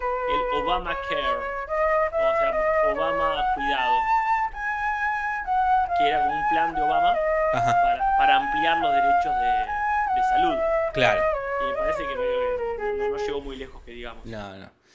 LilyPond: \new Staff \with { instrumentName = "flute" } { \time 4/4 \tempo 4 = 143 b'2 cis''2 | dis''4 e''4 dis''4 cis''4 | fis''8 gis''8 a''4.~ a''16 gis''4~ gis''16~ | gis''4 fis''4 f''8 fis''8 gis''4 |
fis''8 f''8 dis''4 f''4 g''4 | gis''4 f''4 fis''4 gis''4 | fis''4 e''4 dis''4 cis''4 | dis''8 cis''8 b'4 ais'8 gis'4. | }